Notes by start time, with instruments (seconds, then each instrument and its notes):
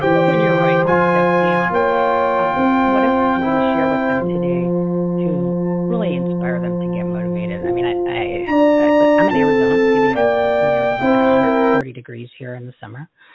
0.00 tuba E3, trombone G4, horn C5, trumpet G5
0.86 tuba F3, trombone F4, trumpet G#5
1.70 tuba A#3, horn C#5, trumpet G5
2.54 tuba C4, horn C5
3.41 trombone E4
4.20 tuba F3, trombone F4, trumpet A5
7.62 tuba F4
8.46 tuba D4, horn D5, trumpet A#5
9.30 tuba C4, horn A4, trumpet A5
10.14 tuba A#3, horn D5, trumpet G5
11.00 tuba C4, trombone E4, horn C5
11.43 horn A#4